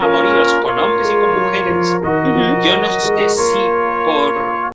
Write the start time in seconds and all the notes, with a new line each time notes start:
0.00 A#3 C#4 F4 A#4
0.66 F4 A#4 C#5
1.02 G#3
1.33 F#3
1.68 F3
2.02 D#3 F#4 D#5
2.34 F3
2.68 F#3
3.03 G#3
3.36 A#3 F4 C#5